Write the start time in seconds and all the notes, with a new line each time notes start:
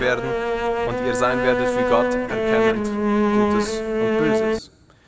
0.00 A#3
0.90 B3
2.30 A3
2.74 G#3
3.65 A3